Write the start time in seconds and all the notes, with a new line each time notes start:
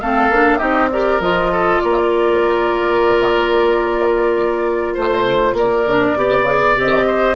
0.00 A3 C4 A4 F5
0.29 A#3 D4
0.58 C4 D#4 G4 D#5
0.91 G4 A#4 D5
1.20 F3 F4 D#5
1.52 A4
1.80 A#3 A#4 D5
4.94 A3 C5
5.53 A#3 A#4 D5
5.87 D4
6.16 B3 G4 D5
6.46 G#4
6.75 C4 G4 D#5
7.07 C5